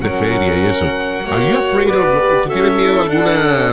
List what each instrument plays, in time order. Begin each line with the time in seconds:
0.00 double bass F#3, horn C#4, violin A#4, oboe F#5
1.23 double bass A#3, horn F#4, violin C#5
1.85 double bass B3, violin B4, oboe D5
2.18 horn G4
2.45 double bass C#4, horn F#4, violin A4, oboe E5
2.79 horn E4
3.07 double bass D4, horn D4, oboe F#5
3.42 horn C#4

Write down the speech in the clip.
de feria y eso. Are you afraid of... ¿Tú tienes miedo a alguna